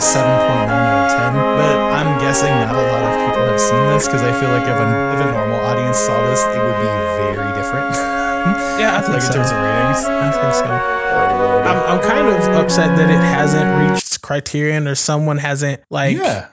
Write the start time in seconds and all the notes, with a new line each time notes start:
0.00 C4 D#4 G#4 D#5
0.67 C#4 F5
1.30 G#3 C4 D#5
2.00 A#3 C#4 C#5
2.32 G4
2.67 C4 G#4 D#5
3.02 D#4
3.33 G#3 G#4 C5
4.02 C#4 C#5 F5
4.68 C#3
5.33 G#3 C5 D#5
7.34 C#4 C#5 F5
9.01 F#5
9.34 C4 D#5 G#5
10.01 C#4 C#5 E5
10.33 B3
10.65 A#3 F#4 F#5
11.30 B3
11.37 B4 D#5
11.69 A#3
12.00 G#3 G#4
12.34 F#3
12.68 F3 C#4 G#5
13.33 F#3 A#4 F#5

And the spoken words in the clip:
seven point nine out of ten. But I'm guessing not a lot of people have seen this because I feel like if a if a normal audience saw this, it would be very different. yeah, I think like in terms of ratings. I think so. Oh lord. I'm I'm kind of upset that it hasn't reached Criterion or someone hasn't like Yeah,